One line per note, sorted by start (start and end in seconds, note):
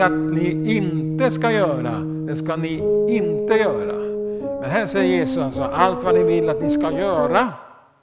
0.00 2.75 D#3
2.77 4.40 G#3
4.40 4.95 C#4
4.95 5.50 C4
5.54 5.77 C#4
5.77 6.04 B3
6.06 6.60 A3
6.60 6.88 D4
6.90 7.16 C#4
7.16 7.44 B3